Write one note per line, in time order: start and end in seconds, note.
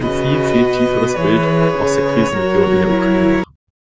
0.00 0.57 C#3
0.00 1.17 F#4
0.00 2.32 B4
0.00 1.15 D#5
0.57 1.15 B2
1.15 1.74 E3
1.15 2.33 G#4
1.15 3.44 C#5
1.74 2.31 C#3
2.31 3.44 F#3
2.31 2.88 F#4
2.31 3.44 A#4
2.88 3.44 E4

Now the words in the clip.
ein viel, viel tieferes Bild aus der Krisenregion in der Ukraine machen.